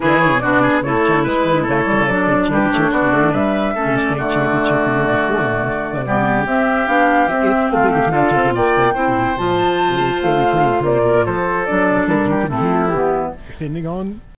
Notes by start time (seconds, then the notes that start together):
0.00 E3 E4 G#4 B4
0.19 C#5
0.39 B3 D4 F#4 D5
0.62 G#4
0.82 A3 E4 A4 C#5
1.23 G#3 B4
1.62 A4 C#5
1.69 A3
1.85 G3
2.07 F#3 D4 D5
2.49 G3 G4 B4
2.71 A3 C#5
2.91 B3 F#4 D5
3.11 A3
3.32 G3 B4 E5
3.74 A3 C#4 A4
3.96 D5
4.17 D3 A3 F#4
6.04 G3 B3 G4
6.45 C4 E5
6.86 B3 D4 F5
7.28 C4 E5
7.71 A3 F4 F5
7.90 G4
8.09 D4 F4 A4
8.35 C4
8.55 A#3 D5 G5
8.93 C4 E4 C5
9.37 F3 F4 A5
10.20 A3 F5
10.82 A#3 D5
11.03 A#4
11.25 F3 A4 C5
11.65 F#3 D4 D5
12.06 G3 A#4
12.29 G4
12.47 A3 C4 E4 A4
12.88 E3 B3 G4